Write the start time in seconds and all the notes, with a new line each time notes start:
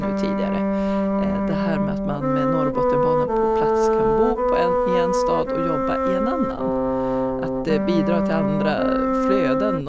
0.00 G3
2.19 C4
2.73 B3
3.26 A3
4.35 B3
5.45 C4
6.56 C3
7.67 G3
8.75 C4